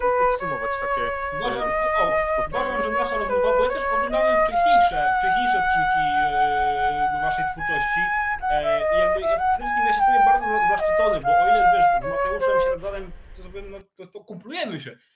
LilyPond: \new Staff \with { instrumentName = "flute" } { \time 4/4 \tempo 4 = 150 b'4 cis''2. | dis''2~ dis''16 cis''4.~ cis''16~ | cis''16 b'4 cis''4 dis''4 f''8.~ | f''16 fis''2.~ fis''8.~ |
fis''2. gis''4~ | gis''4 fis''8 e''8 dis''4 e''8 fis''8 | gis''4 g''4 gis''4 dis''4 | f''2 cis''4 c''4 | }